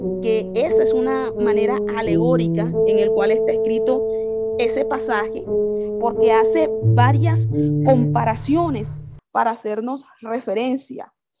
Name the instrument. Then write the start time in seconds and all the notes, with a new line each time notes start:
tuba
0.00 F#3
0.67 A3
1.35 G#3
2.05 E3
2.72 A3
5.46 G#3
6.15 A3
6.82 A2
7.50 D3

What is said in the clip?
que esa es una manera alegórica en el cual está escrito ese pasaje porque hace varias comparaciones para hacernos referencia